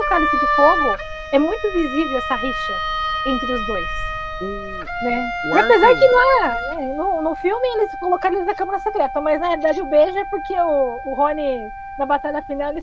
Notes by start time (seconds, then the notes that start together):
0.00 D5
0.98 D#5
4.86 F5
6.75 G5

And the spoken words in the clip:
o Cálice de Fogo, é muito visível essa rixa entre os dois. o, Né? o E apesar arco- que lá, né, no, no filme eles colocaram eles na Câmara Secreta, mas na realidade o beijo é porque o, o Rony, na batalha final, ele